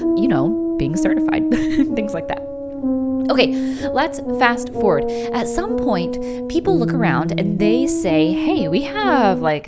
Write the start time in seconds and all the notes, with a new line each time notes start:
0.00 E4
0.90 D#4
1.88 C#4
2.81 C4
3.79 C#4
4.25 B3
4.74 A#3
5.67 B3
6.64 E3
7.58 E4
8.07 D#4
8.56 C#4
9.02 B3